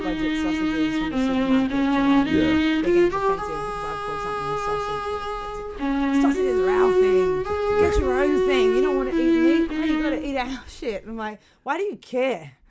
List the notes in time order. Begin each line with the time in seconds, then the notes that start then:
0.00 D#4
1.11 C4
1.70 C#4
2.25 D#4
2.84 F4
3.11 G4
3.37 G#4
5.79 C#4
6.34 F#4
7.45 G#4
8.00 F#4
9.11 E4
9.69 D#4